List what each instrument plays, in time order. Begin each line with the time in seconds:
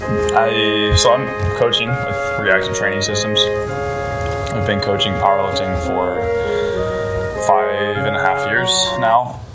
0.00 tuba G#3, trombone G#4, horn C5, trumpet D#5
1.84 tuba C#4, horn C#5, trumpet F5
2.43 tuba F#3, trombone A#4, trumpet D#5
3.06 tuba G#3, trombone G#4, horn C5
3.67 tuba C#3, horn C#5, trumpet F5
5.51 tuba C#4
5.82 tuba C4
6.13 tuba A#3, trombone A#4
6.42 tuba G#3
6.72 tuba F#3, trumpet D#5
7.34 tuba G#3, trombone G#4, horn C5
7.94 tuba C#3, horn C#5, trumpet F5
8.55 tuba F#3, trombone F#4, trumpet A#5
8.86 trombone F4